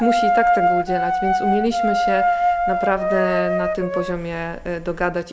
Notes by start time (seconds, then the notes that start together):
0.00 F5
0.84 F#5
1.70 F5
2.94 D#5
3.76 C#5